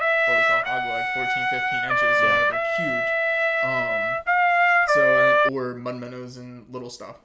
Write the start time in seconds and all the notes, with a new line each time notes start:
0.00 E5
0.65 F#5
1.89 D5
2.51 E5
4.26 F5
4.87 D5